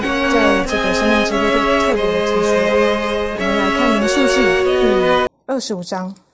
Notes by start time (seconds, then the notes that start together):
0.00 A#3 C#4 C#5 F#5
0.64 C4 G#4 D#5 G#5
1.28 C#4 C#5 E5
1.91 G#3 C5 D#5
3.37 C#4 C#5 E5
4.00 A#3 F#4 F#5
4.64 B3 D#5
5.00 B4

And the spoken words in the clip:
在这个生命机会特特别的提出来。我们来看《民数记》第二十五章。